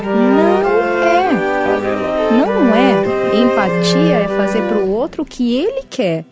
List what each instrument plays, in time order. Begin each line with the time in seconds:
0.00 cello G3, horn G4, violin A#4, clarinet D5
0.32 clarinet D#5
0.62 cello A3, horn F4, violin C5, clarinet F5
1.21 cello B3, horn D4, violin G4, clarinet G5
1.83 cello C4, horn D#4, clarinet D#5
2.17 violin A4
2.42 cello G3, horn G4, violin B4, clarinet D5
3.03 cello C4, violin C5, clarinet D#5
3.64 cello F3, horn G#4, clarinet D5
4.25 cello G3, horn G4, violin B4
4.55 horn F4